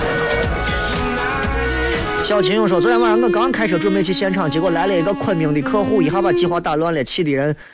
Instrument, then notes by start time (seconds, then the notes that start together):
viola
0.00 A#4
0.49 G#4
1.53 A#4
2.02 G#4
2.30 F#4
2.52 F4
3.53 D#4
4.06 C#4
5.60 C4
6.09 F4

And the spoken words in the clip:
小秦勇说：“昨天晚上我刚开车准备去现场，结果来了一个昆明的客户，一下把计划打乱了，气的人